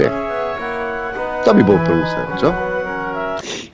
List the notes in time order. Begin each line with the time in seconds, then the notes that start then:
0.00 C#4 G#4 C#5 E5
0.28 B3
0.57 A#3 E4 F#5
1.14 B3 D#4 B4
1.69 E3 E4 G#5
2.00 D#4
2.27 F#3 C#4 F#5
2.59 B3
2.85 C#4 A#4
3.14 E5